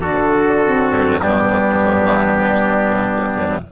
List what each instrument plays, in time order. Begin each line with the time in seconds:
0.00 bassoon D3, saxophone D4, trumpet F#4, oboe A4
0.64 saxophone C4
1.19 bassoon G3, saxophone B3, trumpet D4, oboe G4